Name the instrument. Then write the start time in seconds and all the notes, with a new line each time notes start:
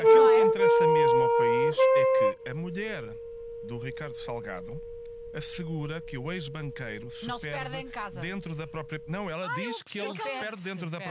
saxophone
0.00 A4
0.57 A#4
1.77 C5
2.34 A#4